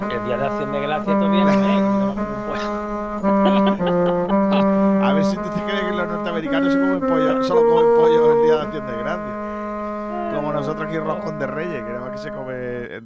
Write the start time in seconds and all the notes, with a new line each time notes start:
0.00 G#3
1.05 G3
2.15 G#3
3.21 G3
3.78 F3
4.28 G3
5.34 G#3
6.43 C#4
6.99 C4
7.51 A#3
8.60 G#3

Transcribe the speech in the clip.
el día de acción de gracia todavía no es. ¿Cómo te va como un pollo? A ver si tú te crees que los norteamericanos se comen pollo, solo comen pollo el día de acción de gracias. Como nosotros aquí roscón de reyes, que nada más que se come el